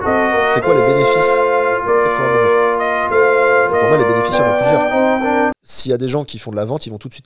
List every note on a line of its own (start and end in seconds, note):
0.00 0.34 C4
0.00 0.61 F#4
0.00 0.30 A4
0.00 0.61 D#5
0.30 0.62 A#3
0.30 0.61 A#4
0.61 1.85 A3
0.61 4.60 F4
0.61 1.84 C5
0.61 1.84 F5
1.84 3.08 A#3
1.84 3.07 A#4
1.84 2.78 D5
2.78 3.09 D#5
3.09 3.68 A3
3.09 3.70 C5
3.09 3.71 F5
3.68 4.29 A#3
3.68 4.30 A#4
3.68 3.99 D#5
3.99 4.29 D5
4.30 4.92 B3
4.30 4.91 D5
4.30 5.52 G5
4.63 4.89 D4
4.89 5.52 C4
4.89 5.19 D#4
4.89 5.21 C5
5.21 5.52 D4
5.21 5.51 A#4